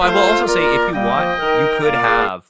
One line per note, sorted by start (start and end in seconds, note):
0.00 0.46 A3
0.00 0.91 F4
0.00 0.45 C5
0.00 0.46 F5
0.46 0.92 A#3
0.46 0.92 A#4
0.46 0.92 D5
0.91 1.15 G3
0.91 1.37 A#3
0.91 1.81 D#5
0.91 1.83 G5
1.15 1.38 F3
1.37 1.85 D#3
1.37 2.04 A#4
1.81 2.29 A#2
1.81 2.27 D5
1.81 2.29 F5
2.04 2.27 G#4